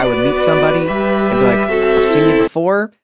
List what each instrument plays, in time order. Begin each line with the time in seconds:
0.00 cello B3, viola F#4, violin B4 D5
0.86 cello G3, viola G4, violin E5
1.68 cello C4, viola F#4, violin A4
2.09 viola E4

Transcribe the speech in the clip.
I would meet somebody and be like, "I've seen you before.